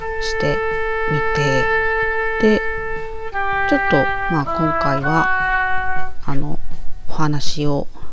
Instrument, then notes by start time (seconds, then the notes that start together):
oboe
0.00 A4
3.32 G4
4.44 E4
5.02 F#4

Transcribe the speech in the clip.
してみてでちょっとまあ今回はあのお話を